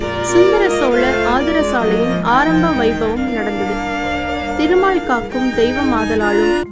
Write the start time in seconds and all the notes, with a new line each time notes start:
0.00 A#2 F4 A#4 D5
0.46 A#3
0.67 D#5
0.91 A3 C5 F5
1.37 A#3 A#4 D5
1.58 G#3
1.78 F#3 A#3 D#5
2.02 F3
2.25 D#3 D#4 G5
2.46 F3
2.73 G3
2.92 D#3
3.15 A#3 D4 F5
5.30 D#4 G5
5.96 G#5
6.20 D4 F4 A#5